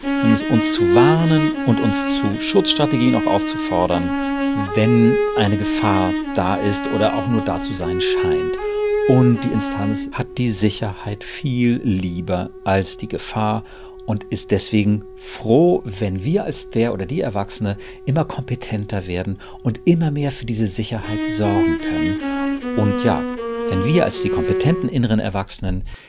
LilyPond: \new Staff \with { instrumentName = "viola" } { \time 4/4 \tempo 4 = 77 cis'8 dis'8 f'8 dis'8 cis'4 dis'4~ | dis'4 cis'4 gis'4 dis'4 | cis'2 fis'4 gis'4 | cis'4 fis'2.~ |
fis'1~ | fis'1~ | fis'2. dis'8 e'8 | dis'8 cis'8 b4 ais4 fis4 | }